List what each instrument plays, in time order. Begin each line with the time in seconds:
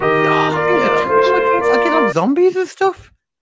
0.00 tuba D#3, trombone G4, horn A#4, trumpet D#5
0.51 tuba A#3, trombone F4, trumpet D5
1.06 tuba A3, horn C5, trumpet C5
1.59 tuba A#3, horn A#4, trumpet D5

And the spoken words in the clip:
Oh, yeah, that would be sweet. I get like zombies and stuff.